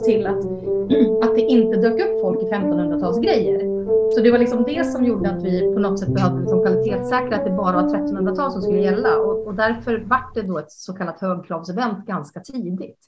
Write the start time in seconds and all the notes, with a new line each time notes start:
0.00 A3
0.26 G3
0.42 F#3
0.65 G3
0.89 A3
2.59 D4
3.04 A#3
3.22 A3
3.43 G3
3.86 A3
4.31 B3
4.75 C4
5.19 F3
5.57 G3
6.06 C3
6.44 A3
6.88 B3
7.33 C#4
7.72 D4
8.16 F#3
8.61 G#3
9.01 A3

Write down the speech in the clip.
till att, att det inte dök upp folk i 1500-talsgrejer. Så det var liksom det som gjorde att vi på något sätt behövde liksom kvalitetssäkra att det bara var 1300-tal som skulle gälla. Och, och därför vart det då ett så kallat högkravsevent ganska tidigt.